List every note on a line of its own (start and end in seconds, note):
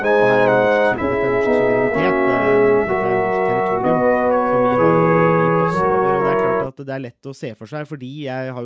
0.00 0.95 G#3
0.00 0.96 D#4
0.00 0.95 C5
0.00 0.47 G#5
0.47 0.94 F#5
0.96 1.45 C#4
0.96 1.44 E4
0.96 1.94 G#4
0.96 3.83 E5
1.44 1.89 B3
1.44 1.91 D#4
1.89 2.37 A#3
1.89 2.87 C#4
1.89 2.39 F#4
2.37 2.85 G#3
2.37 2.86 G#4
2.86 3.81 F#3
2.86 4.77 F#4
2.86 3.83 A#4
3.83 4.77 B3
3.83 5.71 B4
3.83 4.30 D#5
4.30 6.67 C#5
4.77 5.71 E3
4.77 5.73 G#4
5.71 6.67 F#3
5.71 6.20 F#4
5.71 6.66 A#4
6.20 6.67 E4